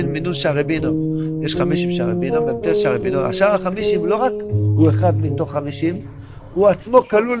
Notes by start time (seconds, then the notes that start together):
0.00 C#3
0.78 D#3
1.54 F3
2.29 A#3
2.61 G#3
3.02 F#3
3.79 G#3
4.50 G#2
5.28 C#3